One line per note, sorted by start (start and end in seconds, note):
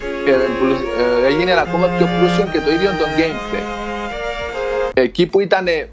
0.00 0.41 C#4
0.00 1.23 F4
0.00 0.80 G#4
0.00 1.61 C#5
0.41 0.82 C4
0.82 1.64 A#3
0.82 1.65 A#4
1.23 1.64 F#4
1.65 2.46 F3
1.65 2.47 G#4
1.65 2.05 C5
1.65 2.46 F5
2.05 2.44 D5
2.44 3.29 D#3
2.44 3.30 A#4
2.44 4.09 D#5
2.44 3.28 G5
3.28 4.11 G#3
3.28 4.10 C5
3.28 4.92 F5
4.10 4.92 A#3
4.10 4.51 A#4
4.10 4.51 D5
4.52 4.92 G#4
4.52 4.92 C5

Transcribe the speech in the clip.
ε, πλου- ε, έγινε ακόμα πιο πλούσιο και το ίδιο το gameplay εκεί που ήταν